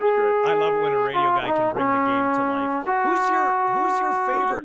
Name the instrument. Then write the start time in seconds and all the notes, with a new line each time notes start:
trombone
0.00 G#4
1.13 F4
1.46 D#4
1.77 C#4
2.86 F#4